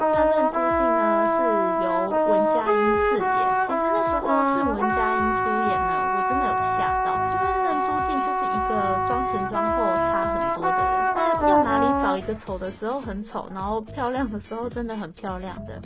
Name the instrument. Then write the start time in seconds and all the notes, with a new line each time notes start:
trombone
0.00 D#4
0.53 E4
2.10 D#4
2.66 G#4
3.19 F#4
3.69 E4
4.25 C#4
4.80 F#4
9.53 E4
10.63 F#4
11.16 E4
11.40 D4
11.66 C#4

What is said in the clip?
那任珠静呢，是由文佳音饰演。其实那时候是文佳音出演呢，我真的有吓到，因为任珠静就是一个妆前妆后差很多的人。那要哪里找一个丑的时候很丑，然后漂亮的时候真的很漂亮的？